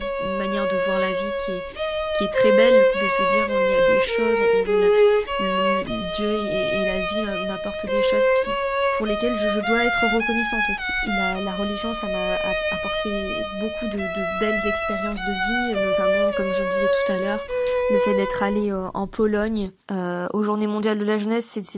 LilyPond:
\new Staff \with { instrumentName = "violin" } { \time 4/4 \tempo 4 = 103 cis''2. dis''4 | c''4 cis''4 c''4 ais'4 | gis'4 cis''4 dis''2~ | dis''4. c''4 cis''4 dis''8~ |
dis''8 f''4 gis''4 fis''8 f''8 dis''8~ | dis''1 | e''2 fis''4 d''4 | cis''2 b'2 | }